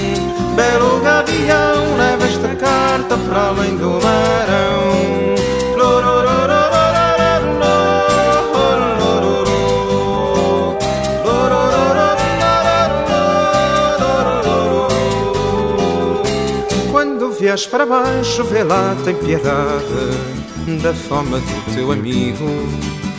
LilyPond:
\new Staff \with { instrumentName = "horn" } { \time 4/4 \tempo 4 = 95 f'4 ais'4 gis'2 | fis'2 b'4 cis''4 | b'2 cis''4 b'4~ | b'4 ais'4 b'2 |
cis''4 dis''4 cis''2~ | cis''2. c''4 | gis'1 | ais'2 gis'2 | }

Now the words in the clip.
Belo gavião, leva esta carta para além do marão. Lororororo. Vies para baixo, vê lá, tem piedade da fome do teu amigo.